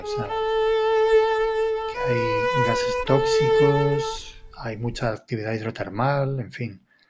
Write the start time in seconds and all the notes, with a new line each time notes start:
0.00 G#4
0.28 A4
1.94 B4
3.06 A4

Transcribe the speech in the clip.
O sea, hay gases tóxicos, hay mucha actividad hidrotermal, en fin,